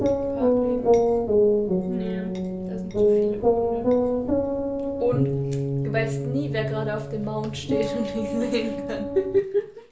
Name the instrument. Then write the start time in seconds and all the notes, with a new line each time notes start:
tuba
0.00 C#4
0.40 B3
0.85 A#3
1.27 G#3
1.68 F#3
2.94 G#3
3.42 A#3
3.84 B3
4.28 C#4
5.12 C#3
7.68 C#4